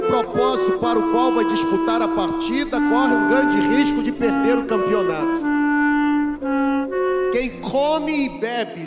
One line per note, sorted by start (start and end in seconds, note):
0.00 0.24 A4
0.32 0.52 G#4
0.52 0.76 F#4
0.80 2.70 E4
2.70 4.16 D4
4.16 4.65 C#4
4.65 5.14 F#4
5.16 5.39 E4
5.39 6.37 D4
6.39 6.87 C#4
6.87 7.36 F#4